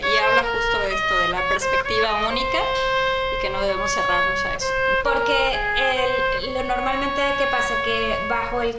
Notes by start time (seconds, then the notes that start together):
0.01 C#5
0.21 C5
0.42 A#4
0.89 D#5
1.36 C#5
1.61 C5
1.84 C#5
2.07 D#5
2.29 C5
3.67 C#5
4.60 C5
5.04 A#4
5.51 G#4
5.95 C5
6.42 C#5